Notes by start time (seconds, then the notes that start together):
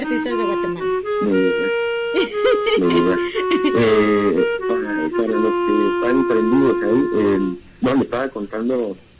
0.00 D#4
0.27 F4
0.76 F#4
1.02 G#4
1.29 A#4
2.30 G#4
2.79 F4
3.31 F#4
3.83 G#4
4.33 A#4
4.59 F#4
4.83 D#4
5.10 F4
5.24 F#4
5.32 F4